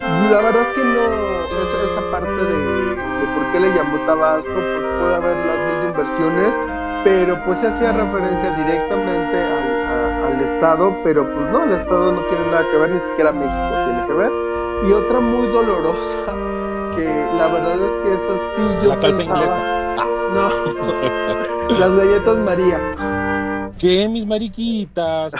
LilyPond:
<<
  \new Staff \with { instrumentName = "flute" } { \time 4/4 \tempo 4 = 81 f''4 dis''4 d''2 | c''2 dis''4 d''4 | c''4 f''2 g''4 | f''2. dis''4 |
d''4 c''4 f''4 d''4~ | d''2 dis''4 f''4 | d''4. dis''8 f''4 d''4 | dis''4 d''4 c''4 ais'4 | }
  \new Staff \with { instrumentName = "oboe" } { \time 4/4 c''8 d''4 c''4. b'4 | g'2 c''8 ais'8 gis'4 | g'4 c''4 ais'2~ | ais'2.~ ais'8 a'8 |
ais'2 c''4 ais'4~ | ais'2. c''4 | ais'2 c''4 ais'4 | c''4 ais'4. a'8 g'4 | }
  \new Staff \with { instrumentName = "clarinet" } { \time 4/4 c'8 g'4. gis'4 g'8 f'8 | dis'2 g'4 f'4 | dis'2 d'4 dis'4 | d'2. dis'4 |
f'4. dis'16 d'16 c'8 f'4.~ | f'2 g'4 f'4~ | f'4 g'4 f'2~ | f'2~ f'8 dis'8 d'4 | }
  \new Staff \with { instrumentName = "bassoon" } { \time 4/4 a8 b8 c'4 f4 g4 | c2 c'4. b8 | c'8 ais8 gis4. g8 f8 dis8 | ais2. c'4 |
d'8 dis'8 f'4 f4 ais4~ | ais4 a4 g4 a4 | ais4 a8 g8 a4 ais4 | a4 ais4 f4 g4 | }
>>